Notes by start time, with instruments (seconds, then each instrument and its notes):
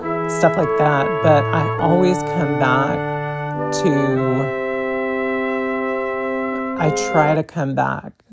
0.00 tuba E3, trombone E4, horn G#4, trumpet E5
0.59 tuba A3, horn A4, trumpet C#5
1.21 tuba A2
1.78 tuba D3, trombone D4, trumpet F#5
3.54 tuba B3, horn G4, trumpet D5
4.14 tuba C4, trombone C4, trumpet E5
6.77 tuba G#3, horn G#4, trumpet F5
7.09 tuba G3, horn A#4